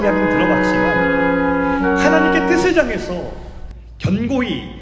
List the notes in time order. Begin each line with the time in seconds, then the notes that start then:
0.00 G#3 D#4 G#4 B4
0.44 F#3
0.92 F3 C#4
1.78 F#3 F#4 A#4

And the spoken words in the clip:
이야기는 들어봤지만 하나님께 뜻을 정해서 견고히